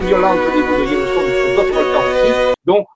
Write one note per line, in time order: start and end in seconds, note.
0.00 0.83 B3
0.00 0.85 D#4
0.00 1.71 F#4
0.00 0.86 B4
0.83 1.69 A#3
0.83 2.54 F#4
0.83 1.71 C#5
1.71 2.54 B3
1.71 2.13 C#5
1.71 2.54 D#5
2.13 2.54 B4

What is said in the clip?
violente au niveau de Yellowstone pour d'autres volcans aussi. Donc,